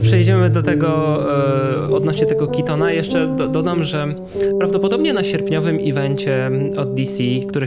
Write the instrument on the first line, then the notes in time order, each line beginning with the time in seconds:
tuba
0.00 A2
0.61 D3
1.87 G3
2.16 A3
2.47 B3
2.76 G3
3.09 C4
3.69 F#3
4.33 G3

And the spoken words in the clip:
przejdziemy do tego e, odnośnie tego Kitona. Jeszcze do, dodam, że prawdopodobnie na sierpniowym evencie od DC, który